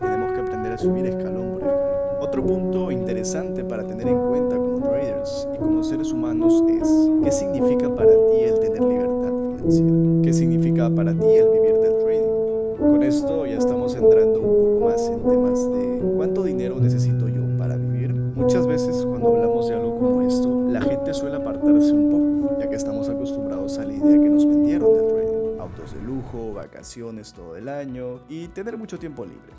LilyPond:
\new Staff \with { instrumentName = "tuba" } { \time 4/4 \tempo 4 = 75 fis'4 fis4 cis'4 fis4~ | fis4 b4 cis'4 dis'4 | e'8 dis'8 cis'8 b8 a4 b4 | e2 a2 |
d'8 cis'8 b8 a8 gis8 ais8 b4 | fis4 b,2 b4 | ais4 b4 cis'4 d'4 | cis'2 d'4 a4 | }